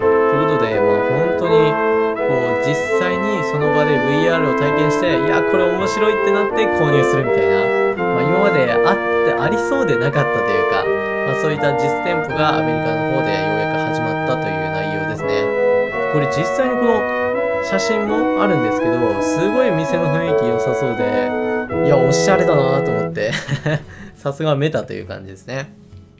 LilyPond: <<
  \new Staff \with { instrumentName = "trumpet" } { \time 4/4 \tempo 4 = 83 a'4 b'4 c''4 e''4~ | e''4 d''4 c''4 b'4 | c''4 d''4 e''4 f''4 | d''4 ais'4 d''4 dis''4 |
f''4 g''2.~ | g''4 e''2 dis''4 | e''4 fis''4 gis''2 | fis''2 e''2 | }
  \new Staff \with { instrumentName = "horn" } { \time 4/4 e'1 | a'4. gis'8 a'4 gis'4 | a'8 g'8 f'4 g'4 a'4 | f'2 ais'2~ |
ais'1~ | ais'4 b'4 cis''4 b'4~ | b'8 ais'8 b'2 cis''4~ | cis''4 b'8 a'8 gis'2 | }
  \new Staff \with { instrumentName = "trombone" } { \time 4/4 c'4 b4 a4 b4 | c'4 d'4 e'2~ | e'4 d'8 c'8 ais4 c'4 | ais2 f'4 g'4 |
d'4 dis'2.~ | dis'4 cis'8 b8 fis'2 | e'4 fis'4 e'2~ | e'4 dis'4 b2 | }
  \new Staff \with { instrumentName = "tuba" } { \time 4/4 a4 gis4 a4 gis4 | a4 b4 c'8 d'8 e'4 | a4 ais8 a8 g4 f4 | ais2~ ais8 a8 g4 |
ais4 dis2.~ | dis4 gis4 ais4 b4 | cis'4 dis'4 e'8 dis'8 cis'8 b8 | a4 b4 e2 | }
>>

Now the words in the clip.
ということで、まあ本当に こう実際にその場で VR を体験していやこれ面白いってなって購入するみたいな、まあ、今まであってありそうでなかったというか、まあ、そういった実店舗がアメリカの方でようやく始まったという内容ですねこれ実際のこの写真もあるんですけどすごい店の雰囲気良さそうでいやおしゃれだなと思ってさすがメタという感じですね